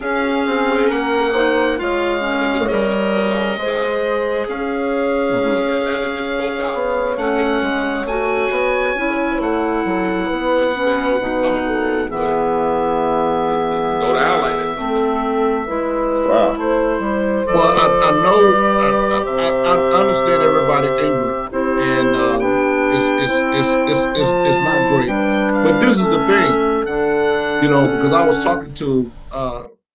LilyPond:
<<
  \new Staff \with { instrumentName = "oboe" } { \time 4/4 \tempo 4 = 67 f''4 fis''4 f''4 dis''4~ | dis''4 f''2. | fis''4 gis''4. fis''4.~ | fis''4. e''2~ e''8~ |
e''2~ e''8 c''4 d''8~ | d''4. e''2~ e''8 | c''4 g''2 a''4 | g''8 f''8 e''4 fis''2 | }
  \new Staff \with { instrumentName = "horn" } { \time 4/4 gis'4 ais'8 c''8 cis''2 | c''4 cis''2.~ | cis''2. a'8 b'8~ | b'4 a'8 gis'2~ gis'8~ |
gis'8 a'4 b'4 c''4.~ | c''8 b'4 c''2~ c''8 | g'2 c''2 | b'4 a'2. | }
  \new Staff \with { instrumentName = "clarinet" } { \time 4/4 cis'4. dis'8 f'8 cis'8 ais'4 | gis'1 | cis'4 fis'4 e'2 | cis'8 dis'4 b2~ b8~ |
b8 c'4 e'2 a'8~ | a'8 g'2.~ g'8 | e'4 d'4 e'4 f'8 e'8 | d'4 cis'4 d'4 cis'4 | }
  \new Staff \with { instrumentName = "bassoon" } { \time 4/4 cis'8 c'8 ais4 gis4 g4 | gis4 cis'2~ cis'8 b8 | a8 gis8 a8 b8 cis'8 a8 fis8 b8~ | b8 b,4 e2~ e8~ |
e8 a4 gis4 a8 g8 f8~ | f8 g4 c2~ c8 | c'4 b4 c'4 f4 | g4 a4 d2 | }
>>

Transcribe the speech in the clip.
It's, it's it's way beyond that. Like they've been Right. doing this for a long time. So I Mhm. mean, Atlanta just spoke out. I mean, I hate that sometimes that we got to test stuff up for people to understand where we coming from, but it, it just go down like that sometimes. Wow. Well, I, I know I, I I I understand everybody angry, and um, it's it's it's it's it's it's not great. But this is the thing, you know, because I was talking to uh,